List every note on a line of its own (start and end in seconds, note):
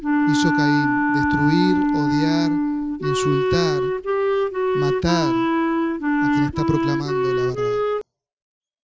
0.00 2.99 D4
2.99 3.99 F#4
4.04 4.51 G4
4.51 5.01 F#4
5.04 5.99 E4
5.99 6.49 D4
6.53 7.03 E4
7.04 7.53 F#4
7.53 8.01 G#4